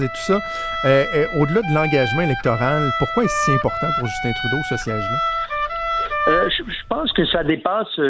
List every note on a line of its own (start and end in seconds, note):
0.00 1.62 E5
1.62 2.43 G5
2.44 3.23 E5
3.23 3.63 D5
3.67 4.03 E5
4.03 4.84 F#5
4.86 5.47 E5
5.49 5.68 D5
5.68 6.09 E5
6.09 6.49 D5